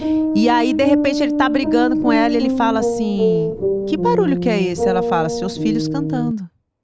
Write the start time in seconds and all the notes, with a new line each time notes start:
0.00 D#4
0.83 D4
1.63 D#4
2.03 D4
2.39 C4
2.78 A#3
3.17 A3
3.60 G3
3.97 F3
4.77 A#3
5.55 D#3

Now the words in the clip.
E aí de repente ele tá brigando com ela e ele fala assim: "Que barulho que é esse?" Ela fala: "Seus filhos cantando".